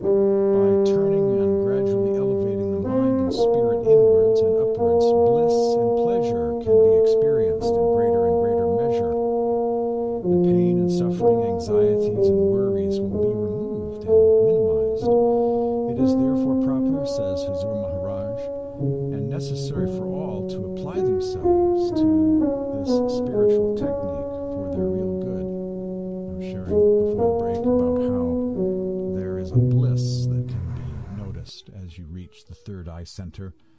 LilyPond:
\new Staff \with { instrumentName = "tuba" } { \time 4/4 \tempo 4 = 63 g2. c'8 ais8 | a4 ais2 a4 | ais2~ ais8. f4 ais16~ | ais16 gis8 g4 gis4 a4 ais16~ |
ais8. c'4 cis'2 cis16~ | cis8. fis4~ fis16 fis'8 f'8 dis'8 cis'8 | b8 gis8 cis'4 fis2 | gis8 ais8 b4 fis4 b,4 | }